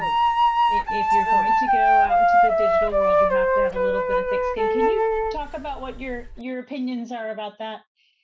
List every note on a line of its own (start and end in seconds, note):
0.00 0.83 A#5
0.86 1.66 A5
1.66 2.08 G5
2.08 2.49 F5
2.49 2.90 E5
2.91 3.30 D5
3.30 3.71 C5
3.74 4.56 B4
4.56 5.39 A4